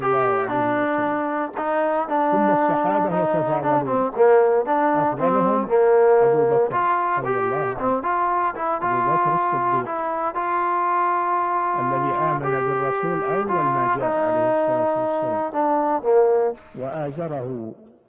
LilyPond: \new Staff \with { instrumentName = "trombone" } { \time 4/4 \tempo 4 = 116 g'4 d'2 dis'4 | d'2 dis'4 d'8 c'8 | ais4 d'4 c'4 ais4~ | ais4 f'4 g'4 c'8 f'8~ |
f'8 e'8 f'2 e'4 | f'1 | g'2 f'4 dis'4~ | dis'2 d'4 ais4 | }